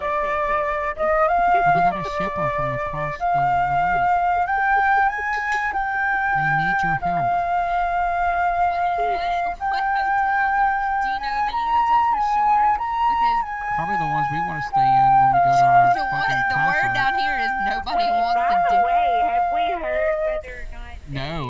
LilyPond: \new Staff \with { instrumentName = "flute" } { \time 4/4 \tempo 4 = 94 d''4. dis''8 f''4 d''4~ | d''4 f''2 g''4 | gis''4 g''2 f''4~ | f''2. g''4~ |
g''4. gis''8 ais''4 gis''4 | ais''4 gis''2 g''4 | f''4 g''2. | f''2. dis''4 | }